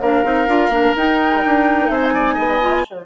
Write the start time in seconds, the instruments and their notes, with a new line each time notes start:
0.00 bassoon A#3, clarinet D4, oboe A#4, flute F5
0.23 bassoon C4, clarinet D#4
0.47 bassoon D4, clarinet F4
0.69 bassoon A#3, clarinet D4
0.95 bassoon D#4, clarinet D#4, flute G5
1.45 bassoon D4
1.89 bassoon C4, oboe C5, flute G#5
2.13 oboe D5
2.34 bassoon B3, oboe D#5
2.61 clarinet F4